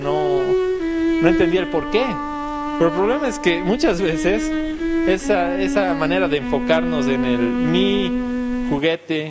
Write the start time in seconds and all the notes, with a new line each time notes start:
0.02 F#4
0.79 E4
1.56 D4
3.97 D#4
4.78 E4
5.21 C#4
6.39 B3